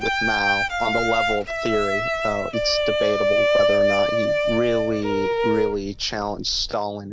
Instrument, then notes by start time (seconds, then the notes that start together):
violin
0.00 G5
0.69 F5
1.46 E5
2.53 D5
5.02 A#4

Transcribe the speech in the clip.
with Mao on the level of theory though it's debatable whether or not he really really challenged Stalin